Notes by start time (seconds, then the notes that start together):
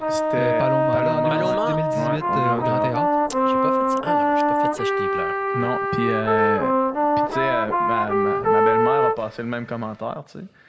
0.00 D#4
2.20 F4
2.60 D#4
2.93 D4
3.30 C4
4.04 D4
4.77 G4
6.26 A4
6.60 C4
6.93 D4
7.31 E4
7.71 F4
8.08 G4
8.43 A4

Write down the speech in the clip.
C'était Euh, Paloma, là, en Paloma. 2018 Ouais, au euh, Grand au Grand Théâtre. Théâtre. J'ai pas fait ça. Ah non, j'ai pas fait ça, je t'ai. Non, puis, euh, puis tu sais, euh, ma, ma, ma belle-mère a passé le même commentaire, tu sais.